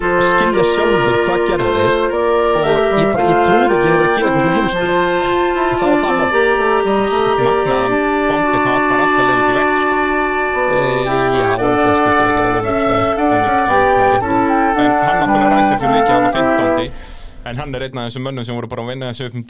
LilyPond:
<<
  \new Staff \with { instrumentName = "flute" } { \time 4/4 \tempo 4 = 114 c''4 d''2 c''4 | d''4 e''4 f''4 g''4~ | g''4 a''2. | ais''2. a''4~ |
a''1~ | a''4 g''4 fis''2 | e''4 fis''4 g''4 a''8 g''8 | fis''4 g''4 f''4 e''4 | }
  \new Staff \with { instrumentName = "oboe" } { \time 4/4 a'4 ais'2 c''4 | ais'2 c''4 d''4 | c''2. d''4~ | d''4 dis''4 d''2~ |
d''1~ | d''4. cis''8 d''2 | e''4 d''2 a'4~ | a'4 b'4 a'4 g'4 | }
  \new Staff \with { instrumentName = "clarinet" } { \time 4/4 f'1~ | f'4 g'4 f'2 | e'4 f'2. | g'1 |
fis'1~ | fis'4 g'4 a'2~ | a'2 g'4 e'4 | d'2 c'8 d'8 e'4 | }
  \new Staff \with { instrumentName = "bassoon" } { \time 4/4 f4 ais2 a4 | ais4 a8 g8 a4 ais4 | c'4 f4 f'8 e'8 d'8 c'8 | ais8 a8 g8 a8 ais8 c'8 d'4~ |
d'1 | b4 e'4 d'2 | cis'4 d'8 cis'8 b4 cis'4 | d'4 g4 a8 b8 c'8 b8 | }
>>